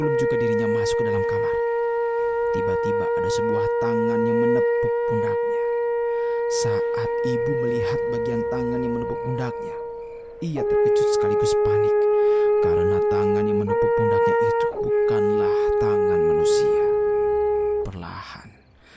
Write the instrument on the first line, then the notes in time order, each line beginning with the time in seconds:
horn
0.00 A#4
10.56 G#4
13.67 A#4
14.75 G#4